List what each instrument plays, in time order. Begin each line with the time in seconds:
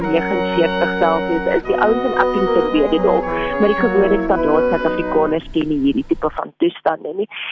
0.00 bassoon F#3, horn C#4, flute A#4, oboe F#5
1.61 bassoon B2, horn B3, flute F#4, oboe D#5
2.15 bassoon B3
2.44 bassoon A#3
2.70 bassoon G#3, flute G#4
2.96 bassoon F#3
3.21 bassoon E3, oboe C#5
3.48 bassoon C#3
3.77 bassoon F#3, horn A#3, flute F#4
4.03 flute E4
4.29 bassoon B2, horn B3, oboe B4
4.56 flute C#4
4.83 horn F#3, flute D#4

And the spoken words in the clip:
49 Celsius is? Die ouens in Appington weet dit ook, maar die gewone standaard Suid-Afrikaners ken nie hierdie tipe van toestande nie.